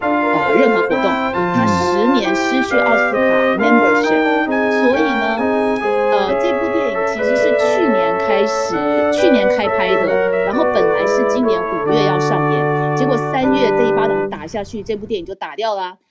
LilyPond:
<<
  \new Staff \with { instrumentName = "trumpet" } { \time 4/4 \tempo 4 = 134 f''2 g''4 a''4~ | a''4 g''4 f''4 dis''4 | f''4 g''4 gis''4 g''4 | gis''2 e''2~ |
e''2.~ e''8 fis''8~ | fis''8 g''8 fis''8 e''4 fis''8 e''8 d''8~ | d''4. cis''4 d''4.~ | d''2 b'2 | }
  \new Staff \with { instrumentName = "horn" } { \time 4/4 a'8 ais'8 c''2.~ | c''2 d''4 c''4 | ais'2 gis'4 ais'4 | gis'4 c''4 cis''2 |
d''4. cis''2 d''8~ | d''4. cis''2 b'8~ | b'4. a'2~ a'8~ | a'2 g'2 | }
  \new Staff \with { instrumentName = "trombone" } { \time 4/4 f'2 e'4 f'4~ | f'4 g'2. | f'4 dis'8 d'8 dis'4 cis'4 | dis'4 gis'2~ gis'8 a'8 |
b'4 a'2.~ | a'8 b'4 a'4 ais'4 fis'8~ | fis'8 e'2 fis'4.~ | fis'2 d'2 | }
  \new Staff \with { instrumentName = "tuba" } { \time 4/4 d'4 a4 c'4 f4 | f'4 e'4 b4 c'4 | d'4 dis'4 c'4 ais4 | c'4 gis4 cis'2 |
gis8 a8 b8 cis'4 a4 d'8~ | d'8 cis'8 b8 a8 g8 fis4 b8 | a8 gis4 a4 d4.~ | d2 g2 | }
>>